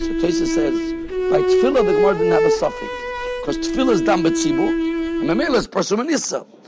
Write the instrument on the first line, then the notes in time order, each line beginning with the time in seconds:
viola
0.00 E4
1.09 F#4
1.74 G#4
2.15 A4
2.60 B4
3.45 E4